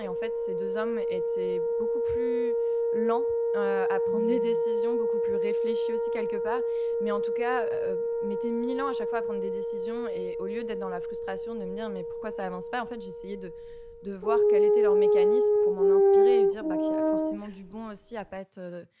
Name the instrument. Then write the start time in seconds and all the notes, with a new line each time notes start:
horn
0.00 A#4
14.22 G#4
15.77 G4
16.60 D#4